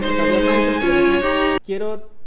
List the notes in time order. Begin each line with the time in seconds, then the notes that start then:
0.00 G#3 D#4 C5
0.41 G#5
0.80 C#4 F4 C#5
1.21 D#4 G4 A#5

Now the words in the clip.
O sea, había maestros que les decían, quiero